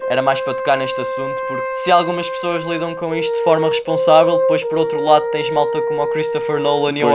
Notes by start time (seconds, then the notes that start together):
0.00 C5
3.08 A#4
3.85 C5
4.61 A#4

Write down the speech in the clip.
Era mais para tocar neste assunto, porque se algumas pessoas lidam com isto de forma responsável, depois por outro lado tens malta como o Christopher Nolan e Pois.